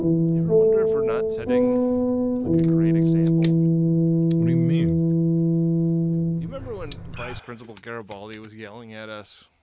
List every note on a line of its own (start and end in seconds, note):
0.00 0.47 E3
0.47 1.46 A3
1.46 2.45 B3
2.45 6.39 E3